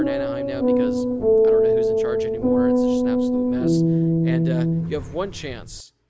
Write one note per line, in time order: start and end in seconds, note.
0.00 0.59 C#4
0.59 1.19 B3
1.20 2.40 A3
2.42 3.59 B3
3.59 4.79 E3